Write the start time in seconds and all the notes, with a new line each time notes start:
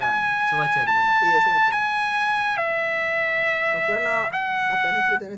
0.00 G#5
0.86 A5
1.71 G#5
2.57 E5
4.32 F#5